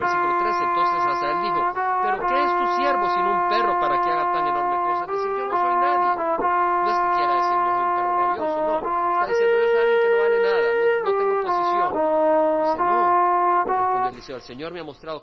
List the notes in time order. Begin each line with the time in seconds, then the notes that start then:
0.00 F4
1.75 F#4
2.21 F4
5.07 G4
5.51 F4
6.17 E4
6.40 F4
8.38 D#4
8.83 F4
9.28 A#4
11.04 G4
11.46 F4
11.93 D#4
12.78 F4
13.68 F#4